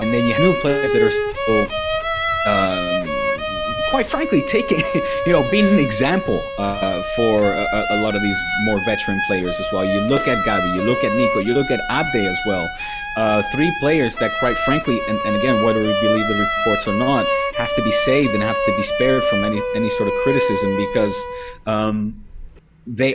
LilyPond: \new Staff \with { instrumentName = "violin" } { \time 4/4 \tempo 4 = 89 cis''4 gis'4 cis''8 dis''8 e''4 | dis''8 cis''8 dis''4 cis''2~ | cis''2 dis''4 f''4 | fis''4 gis''4 dis''4 e''4 |
cis''4 fis''2 gis''4~ | gis''4 e''4 cis''4. d''8 | e''4 cis''4 d''4 cis''4 | d''4 b'2. | }